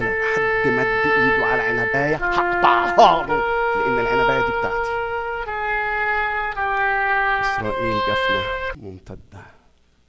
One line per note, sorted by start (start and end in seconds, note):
0.00 2.18 A4
2.19 3.28 F4
3.28 5.46 A#4
5.46 6.55 G#4
6.55 7.63 G4
7.63 8.72 C5